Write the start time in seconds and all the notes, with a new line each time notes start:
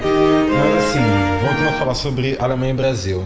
0.00 D#3 D#4 G4 D#5
0.47 G#3 C5 F5
0.95 A#3 D4 A#4
1.42 D#3 A#3 G5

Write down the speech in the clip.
Mas assim, voltando a falar sobre Alemanha e Brasil.